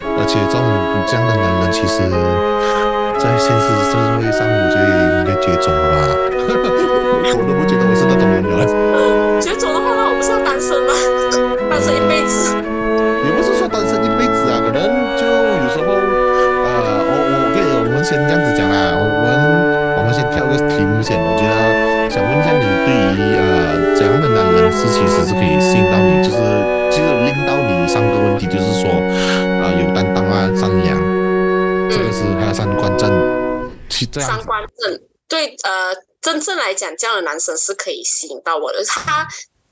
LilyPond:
<<
  \new Staff \with { instrumentName = "oboe" } { \time 4/4 \tempo 4 = 57 cis''2 dis''4 e''4 | fis''4 e''4 dis''4 cis''4 | b'4 cis''4 dis''4 e''4 | cis''4 e''4 fis''4 d''4 |
e''4 fis''2. | a''4 g''4 fis''8 e''4. | a''4 gis''2 fis''4~ | fis''4 cis''2 b'4 | }
  \new Staff \with { instrumentName = "horn" } { \time 4/4 gis'4 cis''4 c''4 cis''4 | dis''4 cis''4 b'4 ais'4 | gis'4 fis'2 e'4~ | e'4 a'4 cis''4 b'4~ |
b'8 a'2.~ a'8 | cis''4 b'4 a'8 gis'8 a'8 b'8 | cis''4 d''4 cis''8 b'8 ais'4~ | ais'2. fis'4 | }
  \new Staff \with { instrumentName = "horn" } { \time 4/4 e'2 gis'2 | fis'2.~ fis'8 e'8 | dis'4 cis'4 b2 | a8 b8 cis'2 fis'4 |
e'4 d'2. | e'4 d'8 e'8 fis'8 g'8 fis'4~ | fis'2 f'4 cis'4~ | cis'4 fis'4. e'8 dis'4 | }
  \new Staff \with { instrumentName = "cello" } { \time 4/4 cis'4 a4 gis4 cis'4 | dis'4 ais4 b4 fis4 | gis4 ais4 b4 gis4 | a4 a,4 ais4 b4 |
cis'4 d'4 d2 | a4 b8 cis'8 d'4 a8 gis8 | fis4 b4 cis'4 fis4~ | fis2. b,4 | }
>>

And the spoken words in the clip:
而且这种这样的男人，其实，在现实社会上，我觉得也应该绝种了吧？我都不觉得我是那种人了。绝种的话，那我不是要单身吗？单身一辈子，也不是说单身一辈子啊，可能就有时候，呃，我我可以，我们先这样子讲啦，我们我们先跳个题目先，我觉得想问一下你，对于呃怎样的男人是其实是可以吸引到你，就是其实令到你三个问题，就是说啊、有担当啊，善良，这个是、还有三观正，其这样三观正，对，呃，真正来讲，这样的男生是可以吸引到我的，他。